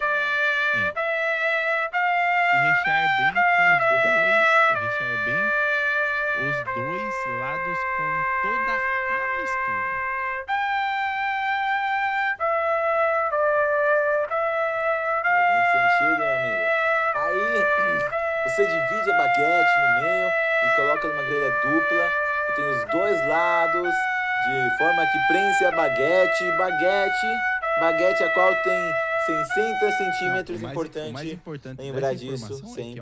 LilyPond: \new Staff \with { instrumentName = "trumpet" } { \time 4/4 \tempo 4 = 63 d''4 e''4 f''4 g''8 f''8 | e''4 d''2 c''4~ | c''2. g''4~ | g''4 e''4 d''4 e''4 |
f''4 e''4 d''4 e''4 | f''4 e''4 d''2 | e''4 fis''4 g''4 e''4 | fis''4 e''2 fis''4 | }